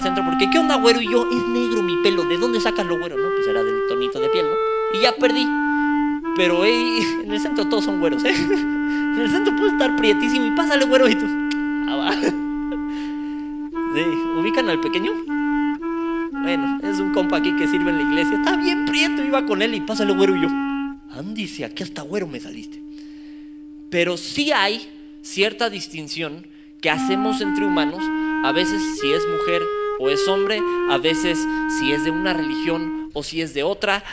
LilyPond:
\new Staff \with { instrumentName = "clarinet" } { \time 4/4 \tempo 4 = 58 c'4 f'2 g'4 | a'4 d'4 e'4 d'4~ | d'1~ | d'4~ d'16 e'4. d'8 e'8 cis'16~ |
cis'16 d'2. cis'8.~ | cis'16 d'2.~ d'8.~ | d'2 c'8 d'8 dis'4 | gis'4 g'8 f'8 dis'2 | }